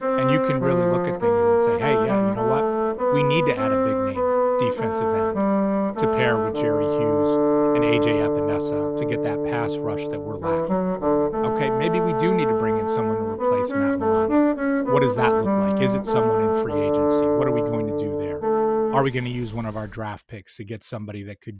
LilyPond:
\new Staff \with { instrumentName = "bassoon" } { \time 4/4 \tempo 4 = 101 c'4 f4 ais4 a8 g8 | a4 b4 c'4 b4 | a4 g4 a4 d4~ | d1~ |
d4. e8 fis8 d8 a4~ | a2~ a8 b8 cis'8 a8 | d'8 cis'8 b8 a8 g4 a4 | d2. a4 | }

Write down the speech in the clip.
And you can really look at things and say, hey, yeah, you know what? We need to add a big name defensive end to pair with Jerry Hughes and AJ Epenesa to get that pass rush that we're lacking. Okay, maybe we do need to bring in someone to replace Matt Milano. What does that look like? Is it someone in free agency? What are we going to do there? Are we going to use one of our draft picks to get somebody that could